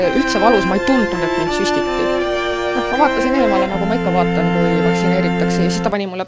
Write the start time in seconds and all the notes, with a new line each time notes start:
0.00 C4 E4 C5 G5
0.73 F4 A5
1.10 E4
1.46 D4 D5
1.85 C4
2.19 A#3 G5
2.94 C4 E4 C5
3.34 F5
3.68 F3 C4 A4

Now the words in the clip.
üldse valus, ma ei tundnud, et mind süstiti noh, ma vaatasin eemale, nagu ma ikka vaatan, kui vaktsineeritakse ja siis ta pani mulle